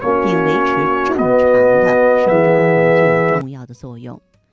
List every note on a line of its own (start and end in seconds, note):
0.00 1.16 A#3
0.00 1.15 C#4
0.00 2.29 F#4
0.00 1.13 C#5
1.17 2.28 B3
1.17 3.41 B3
1.17 2.27 D#5
2.27 3.41 E3
2.27 3.41 G#4
2.27 3.41 E5